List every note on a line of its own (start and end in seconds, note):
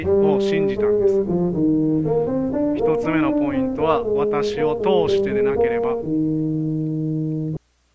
0.03 0.76 G3
0.76 1.00 G#3
1.00 1.25 G3
1.28 1.53 F3
1.53 2.04 D#3
2.05 2.26 A#3
2.26 2.51 C4
2.52 2.77 D4
2.79 3.03 A#3
3.03 3.27 D#4
3.27 3.52 D4
3.52 3.77 C4
3.78 4.03 A#3
4.03 4.53 G#3
4.57 4.78 A#3
4.78 5.04 G#3
5.06 5.28 G3
5.28 5.54 G#3
5.55 6.03 A#3
6.03 7.54 D#3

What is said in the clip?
を信じたんです。一つ目のポイントは私を通してでなければ。